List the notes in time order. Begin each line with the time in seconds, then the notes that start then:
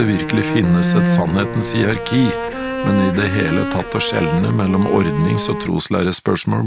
0.00 D#3
0.62 F3
1.27 A#2
1.91 A#3
2.51 C4
3.16 C#4
3.81 A#3
4.41 G#3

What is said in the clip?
det virkelig finnes et sannhetens hierarki, men i det hele tatt å skjelne mellom ordnings- og troslærespørsmål